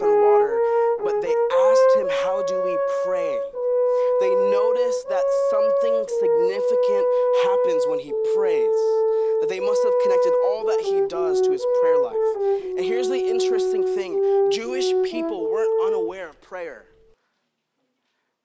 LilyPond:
\new Staff \with { instrumentName = "horn" } { \time 4/4 \tempo 4 = 119 gis'4 ais'4 gis'8 ais'8 c''4 | cis''2. b'4~ | b'2 cis''2 | ais'4 b'2. |
a'2. b'4~ | b'4 a'8 g'8 fis'4 b'4 | a'8 g'8 fis'2. | g'4 fis'4 e'8 a'4. | }